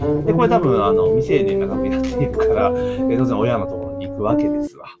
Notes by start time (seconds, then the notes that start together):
0.00 D3
0.25 E3
0.41 F3
0.62 G3
0.83 A3
1.27 G3
1.70 C4
2.10 B3
2.34 A3
2.56 B3
2.97 C4
3.37 C#4
4.27 D4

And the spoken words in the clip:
で、これ多分、あの、未成年が多分やっているから、え当然親のところに行くわけですわ。